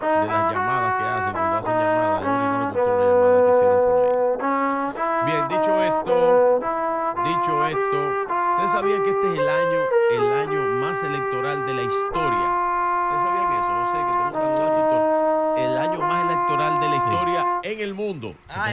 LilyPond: \new Staff \with { instrumentName = "trombone" } { \time 4/4 \tempo 4 = 109 dis'8 e'8 fis'4. e'8 dis'4 | cis'4 b2. | cis'4 e'4 dis'4 b4 | e'4 f'4 g'4 f'4 |
g'4 c''4 ais'8 gis'8 g'4~ | g'2 f'2~ | f'2 dis'2~ | dis'4 f'2. | }